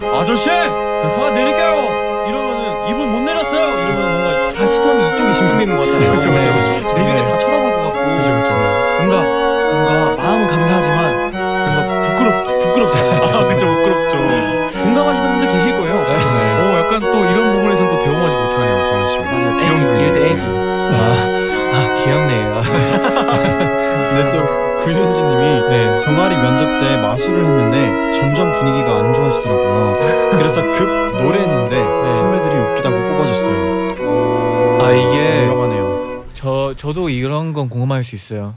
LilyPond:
<<
  \new Staff \with { instrumentName = "violin" } { \time 4/4 \tempo 4 = 53 dis''2. f''4 | fis''4 f''4 dis''4 f''4 | fis''4 gis''4 fis''8 e''8 dis''4 | gis''4 fis''4 e''4 fis''8 gis''8~ |
gis''2 fis''2 | e''2 fis''2 | e''2 dis''4 e''8 dis''8 | cis''2 b'2 | }
  \new Staff \with { instrumentName = "violin" } { \time 4/4 c''2. cis''8 c''8 | ais'4 gis'8 ais'8 c''4 cis''4~ | cis''4 b'4 ais'4 b'4~ | b'4 ais'4 b'4 cis''4 |
dis''4 cis''8 b'8 ais'4 c''4 | cis''2. dis''4 | gis'8 ais'8 b'2.~ | b'4 ais'4 fis'2 | }
  \new Staff \with { instrumentName = "saxophone" } { \time 4/4 gis'1 | cis'8 dis'8 f'8 fis'8 gis'2 | cis'8 dis'8 f'4 fis'2 | e'8 dis'8 cis'4 gis'4 fis'4~ |
fis'4 f'4 fis'2 | gis'2 fis'4 dis'4 | e'4 gis'4 fis'4 e'8 fis'8 | gis'4 fis'8 e'8 d'2 | }
  \new Staff \with { instrumentName = "bassoon" } { \time 4/4 gis2. cis4 | ais8 c'8 cis'4 gis4 cis'8 b8 | ais4 gis4 fis4 b4 | e4 fis4 gis4 ais4 |
b4 cis'4 fis4 dis'4 | cis'4. b8 ais4 c'4 | cis'4 gis8 ais8 b8 ais8 gis8 fis8 | e4 fis4 b,2 | }
>>